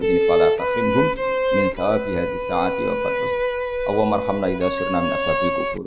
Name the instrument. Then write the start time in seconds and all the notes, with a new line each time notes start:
violin
0.00 A4
0.58 B4
1.16 C5
1.76 B4
4.60 C#5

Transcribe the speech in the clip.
Ini fala takhrimhum min sawabi hadis saati wa fadliha. Allah marhamna idza sirna min ashabil kubur.